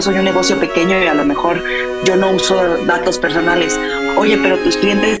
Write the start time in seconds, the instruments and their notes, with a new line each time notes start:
0.00 cello A#3, viola C#4, violin C#5 F#5
0.66 viola F#4, violin E5
1.28 cello B3, violin B4 D#5
3.22 cello C4, viola D#4, violin G#4 F#5
3.88 viola C#4, cello C#4, violin F5
4.20 violin F#5
4.53 cello C4, viola D#4, violin G#5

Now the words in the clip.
soy un negocio pequeño y a lo mejor yo no uso datos personales. Oye, pero tus clientes